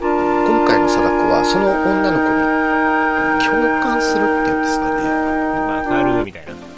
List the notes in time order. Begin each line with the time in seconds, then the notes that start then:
0.00 D4 F4 A#4 A5
0.84 G#5
1.65 D#4 G5
3.35 D#3
5.01 D#4
5.84 D4 F4